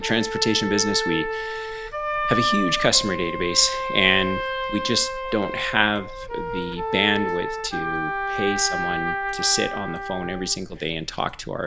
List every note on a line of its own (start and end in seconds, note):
0.00 1.91 A4
1.91 2.88 D5
2.91 6.29 C5
6.29 6.76 A#4
6.76 7.70 A4
7.70 10.60 G4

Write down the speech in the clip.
transportation business, we have a huge customer database, and we just don't have the bandwidth to pay someone to sit on the phone every single day and talk to our